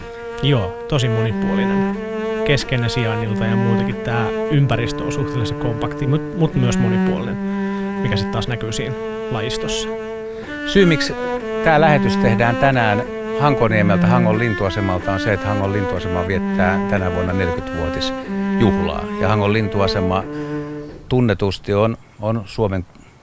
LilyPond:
\new Staff \with { instrumentName = "cello" } { \time 4/4 \tempo 4 = 92 ais4. a8 g4 a4 | ais4 g4 a4 d4~ | d2 fis4 g4~ | g4 a2. |
d'8 cis'8 b8 a8 g4 c'8 b8 | a4 f4 f'8 e'8 d'8 c'8 | b8 a8 g4 a8 b8 c'4 | g4 gis4 a4 d4 | }